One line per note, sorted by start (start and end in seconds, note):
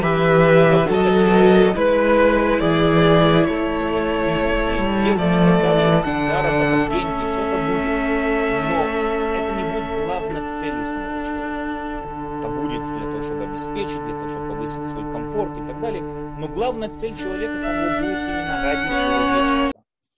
0.00 0.86 E3
0.00 0.86 G4
0.00 0.88 B4
0.00 0.88 E5
0.86 1.75 F#3
0.86 1.72 F#4
0.86 1.74 A4
0.92 1.77 D#5
1.74 2.61 G#3
1.74 5.17 E4
1.74 2.60 B4
1.74 2.59 B4
2.59 3.47 E3
2.59 3.46 G#4
2.59 3.45 D5
3.45 4.77 A3
3.45 18.90 A4
3.45 5.16 C#5
4.77 5.16 G3
5.16 5.59 F3
5.16 6.03 A3
5.16 6.03 D5
5.62 6.04 E3
6.03 6.87 D3
6.03 6.90 D4
6.03 6.89 F#5
6.87 10.30 A3
6.87 10.32 C#4
6.87 10.32 E5
10.31 12.03 D4
10.31 18.88 D4
10.31 17.60 F#5
12.04 17.18 D3
17.18 18.46 D4
17.62 18.02 E5
18.02 19.72 F#5
18.47 18.86 C#4
18.86 19.29 B3
18.86 19.72 C#4
18.86 19.72 C#5
19.30 19.72 A#3